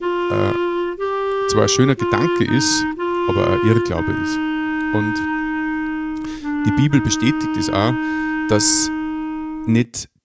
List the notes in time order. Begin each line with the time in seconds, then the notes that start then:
0.00 F4
0.97 G4
1.97 F4
2.44 D#4
2.96 F4
3.93 D#4
6.40 D4
6.87 D#4